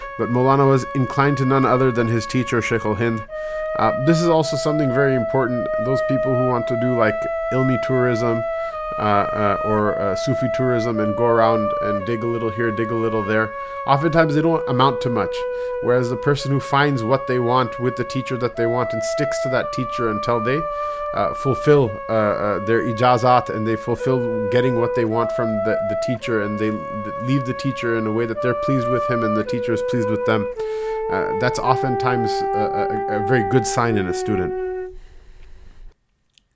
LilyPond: \new Staff \with { instrumentName = "flute" } { \time 4/4 \tempo 4 = 55 cis''2. dis''4 | e''4 dis''4 e''2 | dis''4 e''4 d''4 cis''4~ | cis''4 b'2 cis''4~ |
cis''4 e''4 d''2 | cis''2 b'4 e''4 | cis''2 d''4 b'4 | a'4 g'2 fis'4 | }